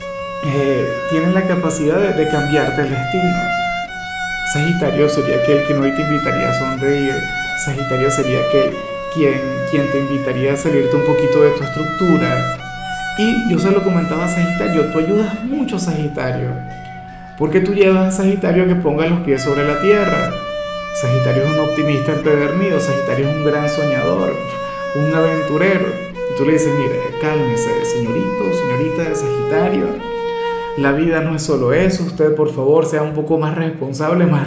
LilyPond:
\new Staff \with { instrumentName = "violin" } { \time 4/4 \tempo 4 = 62 cis''2 fis''4 f''4 | fis''4 d''4 e''4 fis''4 | e''8 d''8 cis''2 b'4 | e''4 fis''4 e''2 |
fis''1 | e''4 d''2 cis''4 | d''4 cis''2 b'4 | ais'4 b'4 gis'4 ais'4 | }